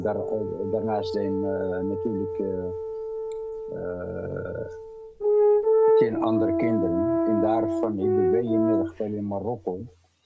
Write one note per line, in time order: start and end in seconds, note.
0.00 5.16 A4
5.20 5.62 G#4
5.62 6.09 A4
6.12 7.99 E4
7.99 8.45 F#4
8.45 8.92 E4